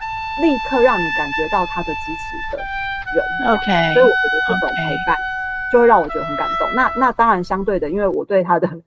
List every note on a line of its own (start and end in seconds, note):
0.00 2.54 A5
2.57 3.06 G5
3.06 6.08 F#5
6.08 7.10 E5